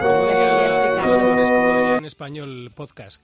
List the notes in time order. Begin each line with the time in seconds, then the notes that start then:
0.00 A#3 F#4 C#5 F#5
1.01 B3 B4 D#5